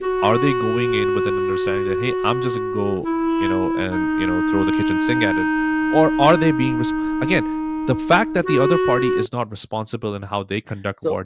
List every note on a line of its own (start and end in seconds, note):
0.00 3.02 F#4
3.02 3.88 E4
3.88 8.41 D#4
8.43 9.26 F#4